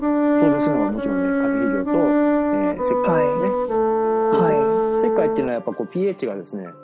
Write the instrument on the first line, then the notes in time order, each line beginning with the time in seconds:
bassoon
0.00 D4
0.96 C#4
1.84 D4
2.76 B3
3.67 A3